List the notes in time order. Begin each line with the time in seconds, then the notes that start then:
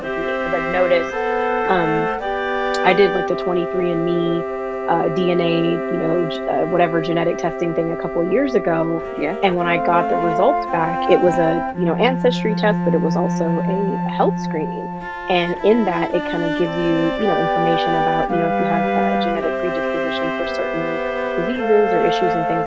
0.00 C4 G4 C5 E5
1.10 B3 A4 F#5
1.67 A3
2.18 B3 G4 D5 G5
3.26 C4 C5 E5
9.04 A#3
9.57 A3 C4 F5
10.11 F4
10.66 C4 G5
11.21 E4
11.72 F3 F4 A5
15.00 F4
15.59 E4
16.11 D4 D5
16.65 C4
17.17 B3 G4
17.23 G5
18.28 G3 B4 F5
19.39 C4 C5 E5
20.44 B3
21.56 A3 A4 F5